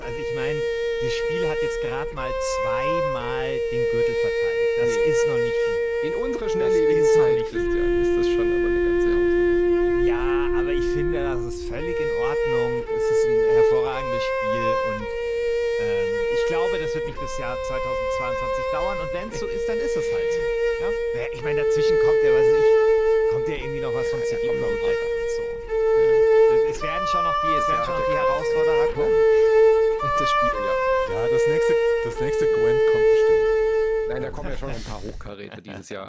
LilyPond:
\new Staff \with { instrumentName = "viola" } { \time 4/4 \tempo 4 = 56 ais'2 c''4 ais'4~ | ais'2 a'4 f'4~ | f'2. ais'4 | a'4 c''4 ais'2 |
c''2 ais'2 | a'2 ais'2 | a'4 d''4 c''8 ais'8 a'4 | d''8 c''8 ais'4 a'2 | }